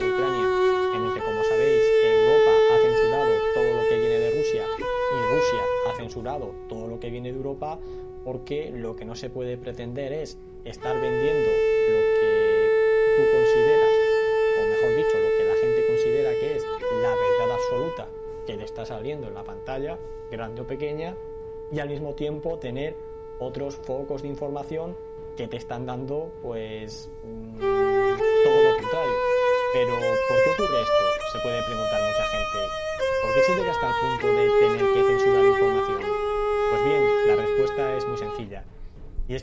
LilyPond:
\new Staff \with { instrumentName = "violin" } { \time 4/4 \tempo 4 = 50 fis'4 a'2. | b'4 fis'2.~ | fis'4 a'2.~ | a'2 b'4 a'4~ |
a'1~ | a'2. g'8 a'8 | b'4 c''8 d''8 dis''4. c''8 | ais'8 gis'8 g'4 gis'2 | }